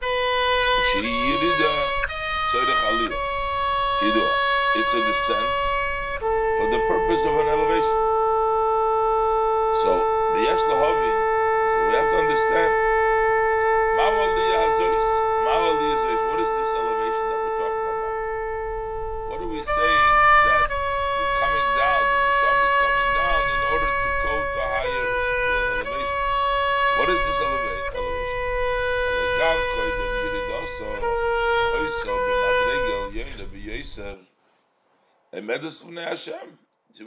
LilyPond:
\new Staff \with { instrumentName = "oboe" } { \time 4/4 \tempo 4 = 58 b'4 cis''4 dis''4 cis''4~ | cis''2 a'2~ | a'1~ | a'1~ |
a'2. d''4 | cis''1 | b'4 cis''2 b'4~ | b'2 ais'4 b'4 | }